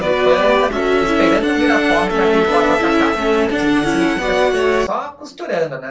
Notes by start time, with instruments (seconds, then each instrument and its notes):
0.00 cello B3, viola F#4, violin B4 D5
0.37 viola G4
0.71 cello C#4, viola F#4, violin A4 E5
1.07 viola E4
1.40 viola D4, cello D4, violin F#5
2.09 cello A3, viola C#4, violin E5
2.45 cello B3, viola D4
2.80 cello C#4, viola E4
3.15 cello A3, viola C#4
3.50 viola D4, cello D4, violin F#5
3.83 cello C#4, viola E4
4.17 cello B3, viola F#4, violin D5
4.52 cello A3, violin C#5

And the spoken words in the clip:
do pântano, esperando vir a fome para que ele possa atacar. Antes disso, ele fica só costurando, né?